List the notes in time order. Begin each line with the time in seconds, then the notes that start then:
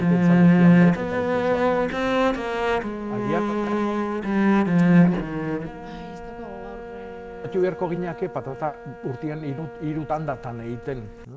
0.00 F3
0.95 B3
1.92 C4
2.34 A#3
2.82 G#3
4.24 G3
4.66 F3
5.19 D#3
5.65 A#3